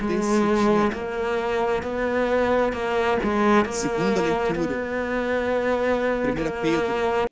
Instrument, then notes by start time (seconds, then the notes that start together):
cello
0.00 G#3
0.93 A#3
1.82 B3
2.72 A#3
3.22 G#3
3.64 A#3
4.55 B3
6.37 A#3